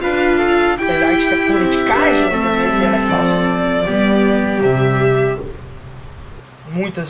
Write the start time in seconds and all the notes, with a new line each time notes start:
0.00 D4 F4 B4 F5
0.38 A4
0.77 E4 G4 G5
1.52 C4 E5
1.95 B3 D4
2.31 A3 C4 A4
2.70 G3
3.08 F3 D5
3.86 G3 B3 G4
4.61 C3 G3 E5